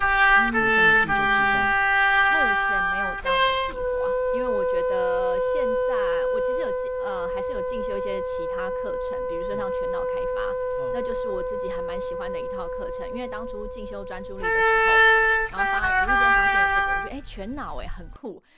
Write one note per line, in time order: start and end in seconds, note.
0.00 0.52 G4
0.53 1.06 A4
1.07 3.21 G4
3.24 3.73 C5
3.73 14.42 B4
14.42 15.49 A4
15.56 15.81 G4
15.81 16.06 F#4
16.06 17.14 G4